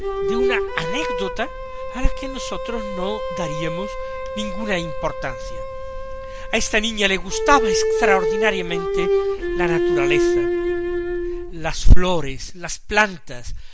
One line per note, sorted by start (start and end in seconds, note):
0.00 0.67 G4
0.67 1.36 B4
1.36 7.29 C5
7.29 8.68 A4
8.68 9.37 G4
9.40 11.49 F4